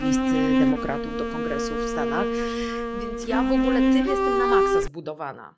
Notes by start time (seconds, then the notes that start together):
0.00 C4
0.75 A#3
3.29 C4
4.05 G4